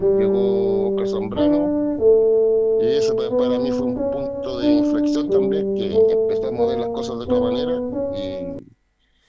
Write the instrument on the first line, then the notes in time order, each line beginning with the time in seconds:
tuba
0.00 G3
1.35 D4
1.98 A3
3.29 B3
3.96 C#4
4.61 D4
5.27 G3
5.91 A3
6.56 A#3
7.27 B3
7.92 C#4